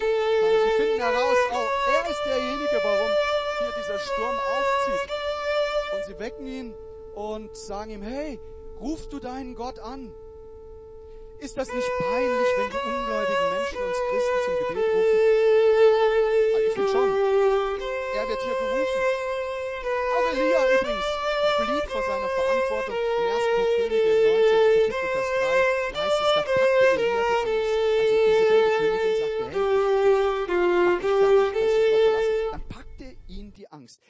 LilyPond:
\new Staff \with { instrumentName = "violin" } { \time 4/4 \tempo 4 = 59 a'4 b'8 cis''8 d''2 | cis''4 d''4 a'2~ | a'2.~ a'8 b'8~ | b'8 cis''4 b'4 a'4.~ |
a'8 g'4 c''2 b'8 | c''8 d''4 c''4 ais'4 a'8~ | a'8 c''4 d''8 c''8 ais'8 a'4~ | a'4 g'4 f'8 g'8 a'4 | }